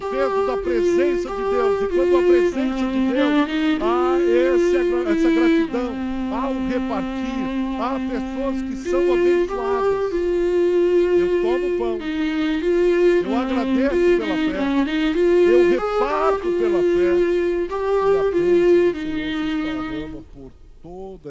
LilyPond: \new Staff \with { instrumentName = "viola" } { \time 4/4 \tempo 4 = 95 g'4 f'4 g'4 f'4 | c'4 d'8 dis'8 f'2 | e'4 c'2.~ | c'2 f'4 g'4 |
f'2. dis'4 | f'4 c'4 f'8 dis'8 cis'8 dis'8 | f'4 gis'8 g'8 f'2 | g'4 f'4 dis'2 | }